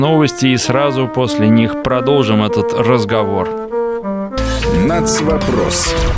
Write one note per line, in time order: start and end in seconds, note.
0.00 0.61 F4
0.62 1.23 D#4
1.24 1.86 D4
1.87 2.47 C4
2.47 3.06 A#3
3.06 3.68 A3
3.70 4.00 A#3
4.02 4.29 G3
4.29 4.60 C4
4.61 4.90 A#3
4.90 5.20 A3
5.22 5.53 G3
5.53 5.82 F3
5.82 6.13 E3